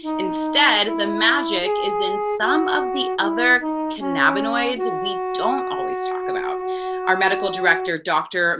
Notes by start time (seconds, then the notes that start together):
0.00 D#4
0.82 E4
1.61 G#4
2.39 F#4
3.17 E4
3.58 D#4
3.96 C#4
4.74 F#4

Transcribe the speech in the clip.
Instead, the magic is in some of the other cannabinoids we don't always talk about. Our medical director, Dr.